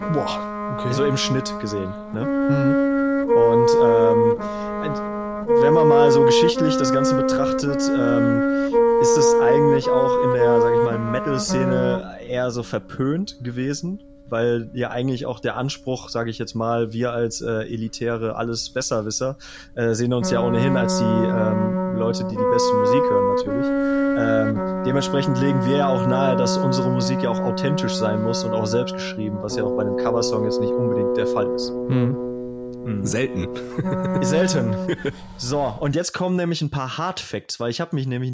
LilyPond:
\new Staff \with { instrumentName = "bassoon" } { \time 4/4 \tempo 4 = 55 gis2 cis'4 ais4 | gis4 ais4 c'4 cis'4 | ais4 b8 ais8 gis8 fis8 cis'4~ | cis'1~ |
cis'2~ cis'8 fis4.~ | fis8 b4 cis'4 fis4.~ | fis2. b,4~ | b,2. fis4 | }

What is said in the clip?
Boah, okay. So im Schnitt gesehen. Ne? Mhm. Und ähm, wenn man mal so geschichtlich das Ganze betrachtet, ähm, ist es eigentlich auch in der, sag ich mal, Metal-Szene eher so verpönt gewesen, weil ja eigentlich auch der Anspruch, sage ich jetzt mal, wir als äh, elitäre alles Besserwisser äh, sehen uns ja ohnehin als die ähm, Leute, die die beste Musik hören natürlich. Ähm, dementsprechend legen wir ja auch nahe, dass unsere Musik ja auch authentisch sein muss und auch selbst geschrieben, was ja auch bei einem Coversong jetzt nicht unbedingt der Fall ist. Mhm. Selten. Selten. So, und jetzt kommen nämlich ein paar Hard Facts, weil ich habe mich nämlich in